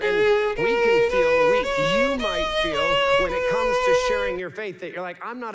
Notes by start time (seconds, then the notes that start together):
0.01 G#4
0.56 A#4
1.09 B4
1.63 C#5
2.19 D#5
2.73 C#5
3.27 B4